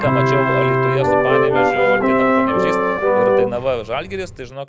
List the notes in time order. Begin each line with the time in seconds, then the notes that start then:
0.00 C3 E4 G4 C5
1.00 B3 D4 D5
1.25 A3 C4
1.49 B3 D4 F5
1.74 G3 B3
2.01 C4 E5
2.47 A4 D5
2.55 F#3
3.00 G3 B3 G4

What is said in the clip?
ką mačiau Alitoje su Panevežiu, Dainavo Panevežys ir Dainava Žalgiris, tai žinau,